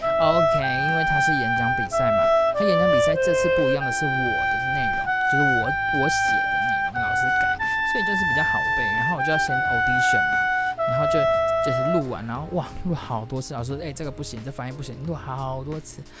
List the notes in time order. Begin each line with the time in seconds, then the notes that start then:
0.00 E5
0.61 G5
1.91 E5
2.53 D5
3.14 C5
3.79 G5
5.05 F#5
5.64 G5
6.93 F#5
7.58 A5
9.16 G5
9.48 F#5
10.77 E5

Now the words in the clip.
OK，因为它是演讲比赛嘛，他演讲比赛这次不一样的是我的内容，就是我我写的内容，老师改，所以就是比较好背。然后我就要先 audition 嘛，然后就就是录完，然后哇录好多次，老师说哎这个不行，这发音不行，录好多次，